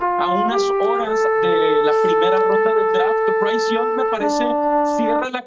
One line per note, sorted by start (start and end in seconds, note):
0.00 0.52 F4
0.52 1.04 G4
1.05 4.19 A4
4.19 5.24 D4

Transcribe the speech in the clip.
a unas horas de la primera ronda del draft, Bryce Young me parece cierra la